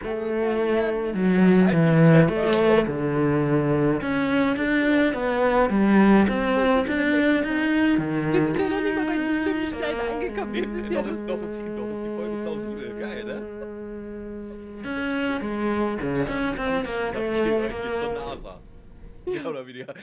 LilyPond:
\new Staff \with { instrumentName = "cello" } { \time 4/4 \tempo 4 = 105 a2 fis4 e4 | a4 d2 cis'4 | d'4 b4 g4 c'4 | d'4 dis'4 dis4 dis'4~ |
dis'4 ais4 gis2~ | gis1~ | gis2 cis'4 gis4 | cis8 cis'8 c'8 ais8 a4 ais4 | }